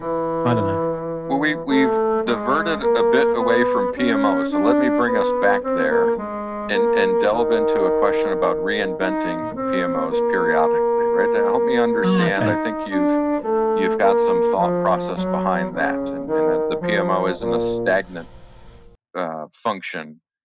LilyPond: \new Staff \with { instrumentName = "bassoon" } { \time 4/4 \tempo 4 = 107 e2. a4 | gis4 ais4 b4 cis'4 | d'4 b4 c'8 ais8 gis4 | ais4 dis2. |
dis'4 c'4 ais2~ | ais2 dis'4 d'4 | a4 ais4 f4 fis4 | cis4 dis4 f4 ais,4 | }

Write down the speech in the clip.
I don't know. Well, we we've diverted a bit away from PMO, so let me bring us back there and and delve into a question about reinventing PMOs periodically, right? To help me understand, okay. I think you've you've got some thought process behind that, and and the PMO isn't a stagnant uh, function;